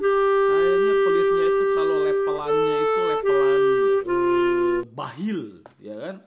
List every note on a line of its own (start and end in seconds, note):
0.00 2.40 G4
2.44 3.23 A4
3.23 4.03 G4
4.05 4.83 F4